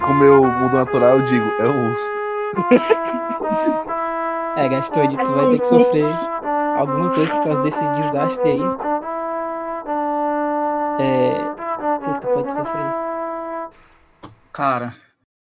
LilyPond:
\new Staff \with { instrumentName = "trombone" } { \time 4/4 \tempo 4 = 140 f'4 fis'4 gis'2~ | gis'2 f'8 e'4. | dis'4 e'2~ e'8 d'8 | c'4 b4 e'4 d'4 |
c'4 d'8 c'8 d'4 c'8 b8 | c'8 d'8 e'2 d'4~ | d'2. e'8 d'8 | cis'8 b8 cis'16 d'16 e'2~ e'8 | }